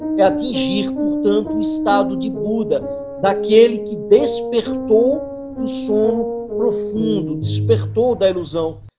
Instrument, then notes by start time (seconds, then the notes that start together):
tuba
0.00 D#4
0.25 D4
0.52 C4
0.95 D4
1.45 D#4
1.89 C4
2.33 G#3
2.80 C#4
3.23 G#3
4.17 A#3
4.65 C4
5.10 C#4
5.56 C4
6.03 A#3
6.48 G#3
6.95 D#3
7.40 G#2